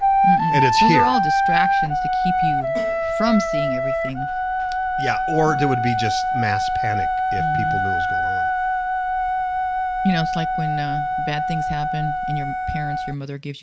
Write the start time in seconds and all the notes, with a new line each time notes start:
0.00 G5
0.37 A5
1.12 G5
1.88 F#5
2.61 E5
4.13 F#5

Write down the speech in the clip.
Mm-mm. and it's Those here. are all distractions to keep you from seeing everything. yeah, or there would be just mass panic if Mhm. people knew what was going on. You know, it's like when uh, bad things happen and your parents, your mother gives